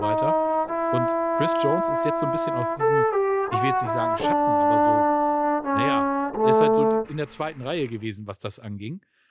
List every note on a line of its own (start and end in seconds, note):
0.00 0.67 D#4
0.67 2.79 E4
2.79 3.12 A4
3.12 3.47 G4
3.50 3.85 F#4
3.85 4.20 E4
4.22 5.63 D4
5.63 6.33 C#4
6.35 7.05 A3